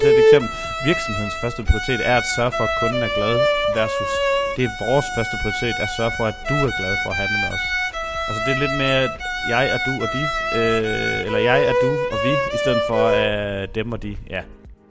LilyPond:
\new Staff \with { instrumentName = "violin" } { \time 4/4 \tempo 4 = 144 a'4 e''2. | fis''2 e''4 d''4~ | d''4 cis''2 fis''4~ | fis''2.~ fis''8 e''8 |
fis''4 g''4 fis''4 e''4~ | e''2 fis''2 | e''2 fis''4 b'4~ | b'4 cis''4 d''4 b'4 | }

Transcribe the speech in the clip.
tage et eksempel. Virksomhedens første prioritet er at sørge for, at kunden er glad, versus det er vores første prioritet at sørge for, at du er glad for at handle med os. Altså det er lidt mere, at jeg er du og de, øh, eller jeg er du og vi, i stedet for øh, dem og de. Ja, jeg